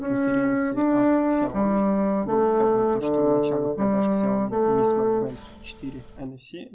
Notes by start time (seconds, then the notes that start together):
0.00 C#4
0.74 D4
1.53 G3
2.26 A3
2.99 D3
3.76 G3
4.49 A3